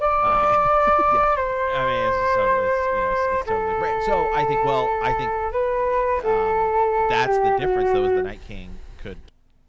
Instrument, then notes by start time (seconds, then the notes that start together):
flute
0.00 D5
1.36 C5
3.46 A4
5.52 B4
6.23 A4
7.25 G4
7.58 F#4